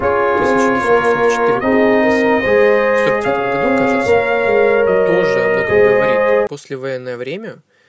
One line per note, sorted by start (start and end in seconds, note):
0.00 0.39 C#4
0.00 1.62 F4
0.00 0.79 G#4
0.00 1.60 C#5
0.41 0.81 C4
0.81 1.62 A#3
0.81 1.62 A#4
1.60 2.43 C4
1.60 2.43 D#4
1.60 2.02 G#4
1.60 3.22 D#5
2.02 2.40 A#4
2.40 3.25 G#3
2.40 4.06 G#4
2.40 3.21 C5
3.23 3.64 C#4
3.23 5.66 C#5
3.23 4.85 F5
3.64 4.05 C4
4.05 4.45 A#3
4.05 5.68 A#4
4.45 4.86 G#3
4.86 5.67 F#3
4.86 6.47 D#5
5.68 6.47 G#3
5.68 6.47 G#4
5.68 6.47 C5